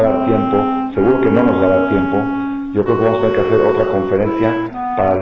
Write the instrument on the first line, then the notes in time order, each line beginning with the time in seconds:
clarinet
0.00 C4
0.92 C#4
2.83 F#4
4.21 E4
4.70 B3